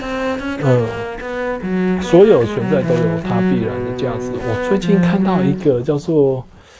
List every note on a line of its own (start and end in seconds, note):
0.00 0.39 C4
0.39 0.59 C#4
0.61 0.78 B3
0.78 1.18 A#3
1.20 1.60 B3
1.62 2.02 F#3
2.02 2.21 B3
2.21 2.41 A#3
2.42 2.60 G#3
2.60 2.80 F#3
2.83 3.23 E3
3.23 3.60 F#3
3.60 4.40 B2
4.40 4.80 B3
4.82 5.20 F3
5.20 5.60 F#3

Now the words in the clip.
嗯，所有存在都有它必然的价值。我最近看到一个叫做，